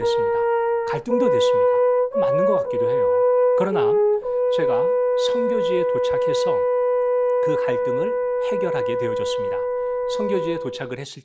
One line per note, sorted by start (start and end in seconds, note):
0.00 1.05 A#4
1.07 2.11 B4
2.11 2.64 C#5
2.64 3.68 B4
3.68 4.21 G#4
4.22 11.04 B4